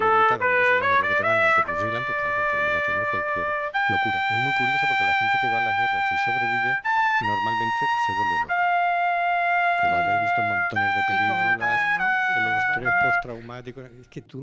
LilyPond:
\new Staff \with { instrumentName = "trumpet" } { \time 4/4 \tempo 4 = 145 a'4 b'4 cis''8 d''8 e''4 | d''1~ | d''4 g''2.~ | g''1~ |
g''8 a''4 ais''2~ ais''8~ | ais''8 f''2.~ f''8~ | f''2 g''2 | gis''4 fis''2 f''4 | }